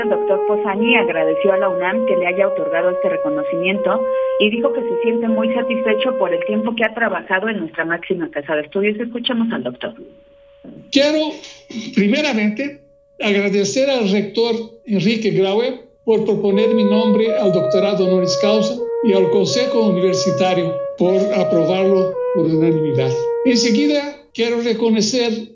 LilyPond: \new Staff \with { instrumentName = "horn" } { \time 4/4 \tempo 4 = 80 gis'4 ais'8 cis''4 c''8 cis''4~ | cis''4 c''4 ais'4 c''4~ | c''4 cis''2.~ | cis''1~ |
cis''1~ | cis''2 b'4 dis''4 | cis''4 ais'4 cis''2 | dis''4 cis''8 b'8 ais'2 | }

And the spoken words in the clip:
el doctor Posani agradeció a la UNAM que le haya otorgado este reconocimiento y dijo que se siente muy satisfecho por el tiempo que ha trabajado en nuestra máxima casa de estudios. Escuchamos al doctor. Quiero, primeramente, agradecer al rector Enrique Graue por proponer mi nombre al doctorado honoris causa y al Consejo Universitario por aprobarlo por unanimidad. Enseguida, quiero reconocer